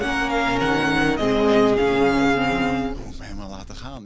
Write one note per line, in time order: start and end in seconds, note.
0.00 0.60 A#3
0.00 1.18 C#4
0.00 1.18 A#4
0.00 0.29 F#5
0.29 0.58 F5
0.60 1.19 D#3
0.60 1.16 F#5
1.16 1.77 G#3
1.16 1.77 C4
1.16 2.93 G#4
1.16 1.74 D#5
1.77 2.97 C#3
1.77 2.35 C#4
1.77 2.93 F5
2.35 2.93 C4